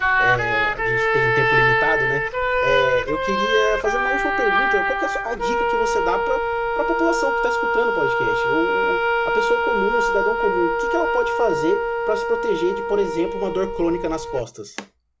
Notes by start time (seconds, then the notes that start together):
0.00 F#4
0.37 G#4
0.77 A4
2.33 B4
3.06 C5
3.83 G4
5.38 A#4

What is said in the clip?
é, a gente tem um tempo limitado, né? É, eu queria fazer uma última pergunta. Qual é a dica que você dá para a população que está escutando o podcast? O, a pessoa comum, o cidadão comum, o que, que ela pode fazer para se proteger de, por exemplo, uma dor crônica nas costas?